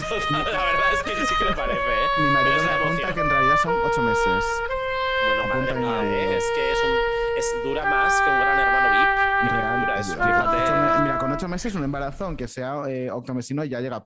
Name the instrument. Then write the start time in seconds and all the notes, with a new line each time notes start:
oboe
0.00 D#5
0.52 C#5
1.03 D#5
1.57 C#5
3.16 D5
3.66 A#4
4.68 C5
5.74 A#4
7.82 G4
10.18 F4
10.43 E4